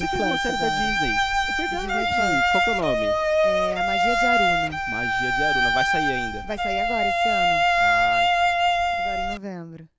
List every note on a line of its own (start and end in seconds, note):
0.00 1.87 G5
1.88 2.82 F5
2.83 3.75 D#5
3.75 4.69 F5
4.71 6.57 G5
6.57 9.37 F5